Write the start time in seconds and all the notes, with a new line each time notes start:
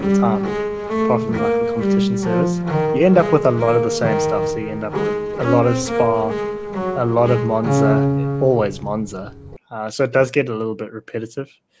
0.00 G3
0.46 G#3
0.89 A3
1.36 A#3
1.79 G3
2.24 F3
2.70 D#3
3.16 G#3
3.59 A#3
4.03 D#3
4.96 G#3
5.43 C#4
5.63 C4
5.87 A#3
6.29 G#3
6.74 F#3
7.25 G#3
7.65 C#3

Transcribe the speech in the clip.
of the time, apart from mm. like the competition servers, you end up with a lot of the same stuff. So you end up with a lot of Spa, a lot of Monza, yeah. always Monza. Uh, so it does get a little bit repetitive,